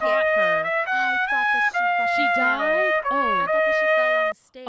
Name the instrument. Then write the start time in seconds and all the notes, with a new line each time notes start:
trumpet
0.00 D#5
0.63 E5
0.86 F#5
1.27 G#5
1.73 F5
2.58 D#5
3.03 C#5
3.46 D#5